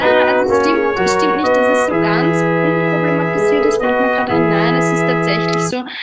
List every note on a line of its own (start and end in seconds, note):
0.00 0.47 B3
0.00 0.46 D#4
0.00 0.72 F#4
0.00 0.48 B4
0.47 0.95 A#3
0.47 0.95 C#4
0.47 1.42 C#5
0.72 0.96 G#4
0.95 1.43 F#3
0.95 1.89 F#4
0.95 1.43 A#4
1.42 1.90 B3
1.42 5.71 B4
1.42 1.90 D#5
1.89 3.33 E3
1.89 3.80 G#4
1.89 3.79 E5
3.35 3.59 G#3
3.60 3.79 A3
3.79 4.27 B3
3.79 4.29 F#4
3.79 4.27 D#5
4.28 5.71 E3
4.28 5.71 G#4
4.28 5.71 E5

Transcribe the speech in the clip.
Nein, also es stimmt, stimmt nicht, dass es so ganz unproblematisiert ist, fällt mir gerade ein. Nein, es ist tatsächlich so,